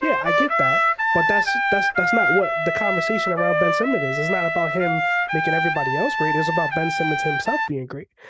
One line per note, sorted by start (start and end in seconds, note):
0.01 0.24 C5
0.24 0.48 D5
0.49 0.97 E5
0.98 1.45 A5
1.45 1.93 G5
1.94 2.42 F5
2.42 3.36 E5
3.36 3.83 D5
3.83 4.79 E5
4.79 5.27 F5
5.28 5.75 G5
5.75 6.71 A5
6.71 7.43 G5
7.45 7.68 A5